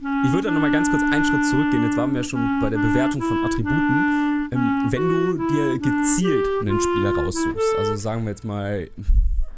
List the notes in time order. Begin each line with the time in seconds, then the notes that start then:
0.00 C#4
0.43 D4
2.30 C#4
2.72 D4
3.16 E4
3.62 D4
4.50 C#4
4.92 F#4
5.35 E4
5.78 D4
6.21 G4
6.66 F4
7.31 E4
7.54 A4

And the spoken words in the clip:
ich würde dann nochmal ganz kurz einen Schritt zurückgehen. Jetzt waren wir ja schon bei der Bewertung von Attributen. Ähm, wenn du dir gezielt einen Spieler raussuchst, also sagen wir jetzt mal